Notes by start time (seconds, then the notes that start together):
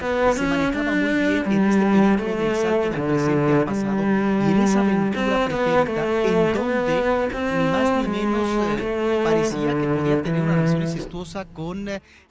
0.00 B3
0.36 C#4
0.73 D4
1.45 G3
2.18 A3
2.96 D3
3.66 G3
5.14 C4
5.50 B3
5.86 A3
6.56 B3
7.33 C4
8.05 G#3
8.79 A3
9.51 D3
10.24 E3